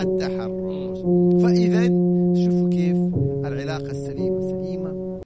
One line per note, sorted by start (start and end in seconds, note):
0.00 1.03 F#3
1.03 3.13 F3
3.14 4.17 C#3
4.17 5.22 F#3